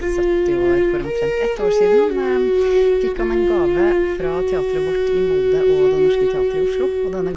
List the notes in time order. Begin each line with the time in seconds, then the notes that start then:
0.00 F4
1.04 A#4
1.57 G#4
2.10 F#4
3.16 F4
4.19 F#4